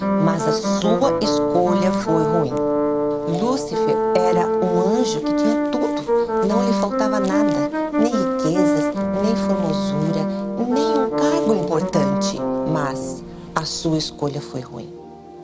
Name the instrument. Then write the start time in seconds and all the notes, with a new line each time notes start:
bassoon
0.00 G3
0.38 A3
0.62 G3
0.81 F3
1.01 E3
1.21 D3
1.64 G3
2.03 A3
2.48 D3
3.70 A3
5.21 D4
6.06 A#3
6.26 A3
6.48 G3
6.88 C4
7.29 D4
7.71 D#4
7.91 D4
8.10 C4
8.53 D4
8.94 G3
10.69 A3
11.09 D3
11.70 E3
11.79 F#3
11.92 G3
12.35 C3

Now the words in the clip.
mas a sua escolha foi ruim. Lúcifer era um anjo que tinha tudo, não lhe faltava nada, nem riquezas, nem formosura, nem um cargo importante, mas a sua escolha foi ruim.